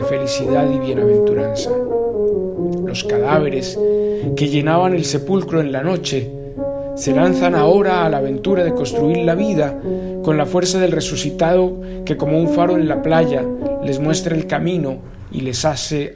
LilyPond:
\new Staff \with { instrumentName = "tuba" } { \time 4/4 \tempo 4 = 128 cis'4 c'4 gis4 cis'8 b8 | ais8 gis8 fis8 f8 fis8 gis8 fis4 | gis4 cis2.~ | cis2 cis'4 c'4 |
gis2 cis'8 b8 ais4 | cis'4 fis2.~ | fis2 cis'8 d'8 dis'8 cis'8 | b4 cis'4 fis2 | }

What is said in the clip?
felicidad y bienaventuranza. Los cadáveres que llenaban el sepulcro en la noche se lanzan ahora a la aventura de construir la vida con la fuerza del resucitado que como un faro en la playa les muestra el camino y les hace